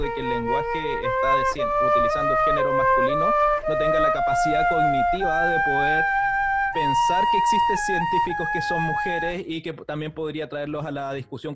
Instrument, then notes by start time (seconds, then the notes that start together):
flute
0.01 A#4
1.02 C5
1.57 D5
2.09 D#5
2.57 C5
3.08 D5
3.63 D#5
4.14 F5
5.18 G5
6.73 A#5
7.75 G#5
8.01 A#5
8.28 G#5